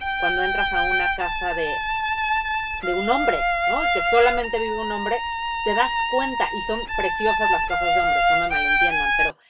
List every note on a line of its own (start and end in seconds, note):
0.00 1.18 G5
1.18 2.80 A5
2.82 4.43 F5
4.43 6.86 A#5
6.87 7.68 A5
7.69 8.50 F5
8.50 8.90 G5
8.90 9.30 G#5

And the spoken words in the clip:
cuando entras a una casa de, de un hombre, ¿no? Que solamente vive un hombre te das cuenta, y son preciosas las casas de hombres, no me malentiendan, pero